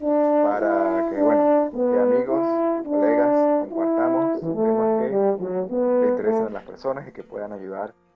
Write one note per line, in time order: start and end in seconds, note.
0.00 0.57 D4
0.59 1.15 E4
1.15 1.71 D4
1.73 2.27 B3
2.27 2.84 E4
2.84 3.69 D4
3.70 4.41 E4
4.42 4.54 E3
4.54 5.09 A3
5.09 5.38 G3
5.39 5.68 F#3
5.69 6.22 B3
6.22 6.50 A3